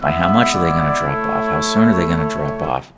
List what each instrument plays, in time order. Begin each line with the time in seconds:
0.00 bassoon G#3, clarinet B3, oboe E4, flute E5
0.53 flute D5
1.07 bassoon A3, clarinet A3, flute C#5